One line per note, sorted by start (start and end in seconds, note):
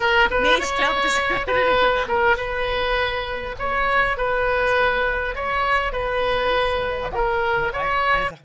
0.00 0.29 A#4
0.30 0.58 B4
0.58 1.46 C#5
1.46 2.06 B4
2.07 2.37 A#4
2.37 3.55 B4
3.58 4.17 C#5
4.17 5.35 B4
5.35 5.92 C#5
5.92 7.11 B4
7.14 7.73 A#4
7.73 8.31 C#5